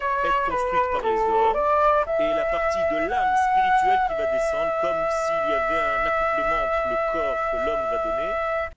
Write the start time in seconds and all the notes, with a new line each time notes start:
0.00 C#5
0.49 B4
1.02 A4
1.53 D5
2.06 E5
3.08 F#5
4.08 E5